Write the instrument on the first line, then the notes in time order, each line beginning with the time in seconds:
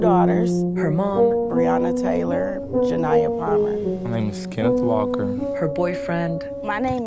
tuba
0.00 F3
0.74 F#3
1.15 A#3
1.51 B3
2.28 C#4
2.72 B3
3.08 A#3
3.45 G#3
3.82 F#3
4.60 B3
5.37 C#4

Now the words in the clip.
daughters. Her mom, Breonna Taylor, Janaya Palmer. My name is Kenneth Walker. her boyfriend, My name